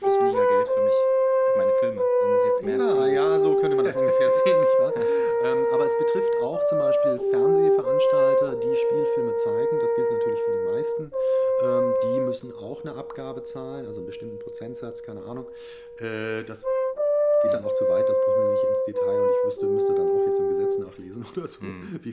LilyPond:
\new Staff \with { instrumentName = "horn" } { \time 4/4 \tempo 4 = 92 g'8 b'8 c''2 b'4 | g'2 c''4. ais'8~ | ais'2 d''4 g'4 | c''4 ais'2.~ |
ais'4 c''2 ais'4~ | ais'1~ | ais'4. c''8 d''4 c''4~ | c''4 b'4 g'2 | }